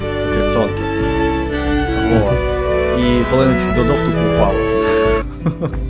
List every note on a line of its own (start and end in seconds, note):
0.00 0.75 D4
0.00 0.74 F#4
0.00 2.26 A4
0.00 0.74 D5
0.75 1.47 C#4
0.75 1.50 E4
0.75 1.50 A5
1.47 1.84 D4
1.47 1.87 D4
1.53 2.26 F#5
1.87 2.26 C#4
1.87 2.24 E4
2.25 2.63 B3
2.25 3.00 F#4
2.25 3.73 B4
2.25 3.01 D5
2.63 3.01 A3
3.00 3.38 G#3
3.00 3.75 B3
3.00 4.14 E5
3.38 3.75 F#3
3.73 4.50 E3
3.73 5.22 E4
3.73 4.10 A4
4.11 4.48 G#4
4.11 4.50 D5
4.48 5.22 A3
4.48 5.22 A4
4.48 5.22 C#5